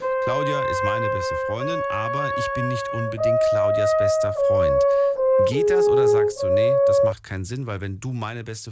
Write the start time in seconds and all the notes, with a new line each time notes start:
0.00 C5
1.58 C#5
3.17 D#5
4.36 C#5
5.16 C5
5.51 G#4
6.36 C#5